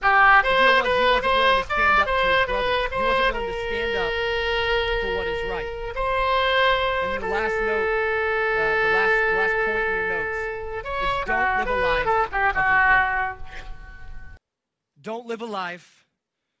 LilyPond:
\new Staff \with { instrumentName = "oboe" } { \time 4/4 \tempo 4 = 144 g'4 c''4 b'4 c''4 | d''4 c''4 b'4 c''4 | ais'1~ | ais'2~ ais'16 c''4.~ c''16~ |
c''4~ c''16 a'2~ a'8.~ | a'1~ | a'2 cis''4 fis'4 | b'4 a'8 g'8 fis'2 | }